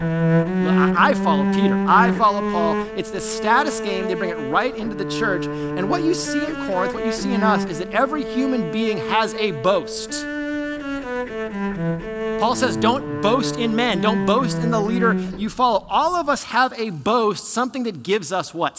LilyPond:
\new Staff \with { instrumentName = "cello" } { \time 4/4 \tempo 4 = 125 e4 fis4 g2 | fis8 gis4. a2~ | a2 d2~ | d4 d'8 cis'8 b8 a8 g4 |
a1~ | a4 d'4. cis'8 b8 a8 | g8 e8 a4 a,4 d4~ | d4 g4 e4 fis4 | }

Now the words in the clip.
I follow Peter. I follow Paul. It's this status game. They bring it right into the church. And what you see in Corinth, what you see in us, is that every human being has a boast. Paul says, don't boast in men, don't boast in the leader you follow. All of us have a boast, something that gives us what?